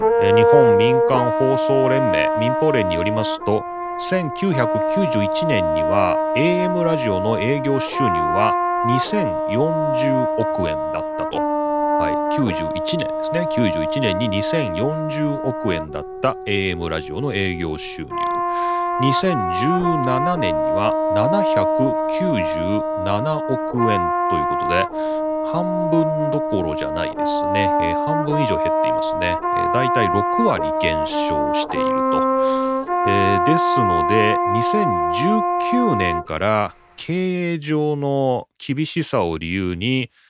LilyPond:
\new Staff \with { instrumentName = "trombone" } { \time 4/4 \tempo 4 = 53 ais4 dis'2 f'4 | dis'2. f'4 | dis'2 d'4 dis'4~ | dis'2 fis'2 |
f'4 fis'8 f'8 dis'2~ | dis'4 f'4 dis'2 | d'4 dis'4 f'4 dis'8 d'8 | c'4 f'2. | }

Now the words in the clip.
日本民間放送連盟民放連によりますと 1991年には AM ラジオの営業収入は2040億円だったと。はい、91年ですね。91年に2040億円だった AM ラジオの営業収入。2017年には797億円ということで、半分どころじゃないですね。えー半分以上減っていますね。えー、だいたい6割減少していると。えーですので、2019年から経営上の厳しさを理由に